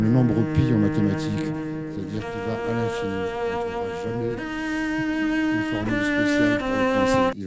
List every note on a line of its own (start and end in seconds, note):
0.00 2.20 D#3
2.20 4.38 A#3
4.38 5.84 D#4
5.89 6.60 D4
6.60 7.33 C4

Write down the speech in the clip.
le nombre pi en mathématiques. C'est-à-dire qu'il va à l'infini. On ne trouvera jamais une formule spéciale pour le coincer. Il